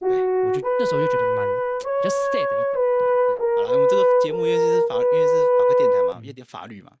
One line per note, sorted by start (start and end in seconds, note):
0.01 0.62 F#4
0.62 1.84 B4
1.84 2.75 C#5
2.75 3.36 B4
3.39 3.67 A#4
3.67 4.28 B4
4.29 4.90 A#4
4.90 6.12 B4